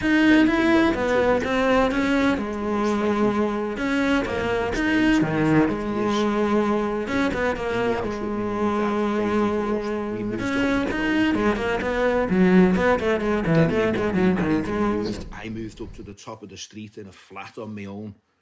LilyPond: \new Staff \with { instrumentName = "cello" } { \time 4/4 \tempo 4 = 127 dis'4 e'4 b4 c'4 | cis'4 gis2. | cis'4 ais4 dis'4 dis4 | gis2. cis'8 b8 |
ais4 gis2.~ | gis2 cis'4 dis'4 | gis8 ais8 b4 fis4 b8 a8 | gis8 e8 a8 gis8 fis8 dis8 gis4 | }